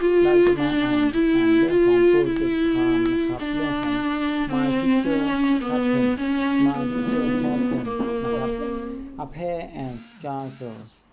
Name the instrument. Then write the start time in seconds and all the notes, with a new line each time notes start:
viola
0.00 F4
0.56 D4
1.13 E4
1.68 F4
2.24 E4
3.40 D4
4.49 C4
5.03 C#4
5.60 B3
6.17 C#4
6.74 B3
7.85 A#3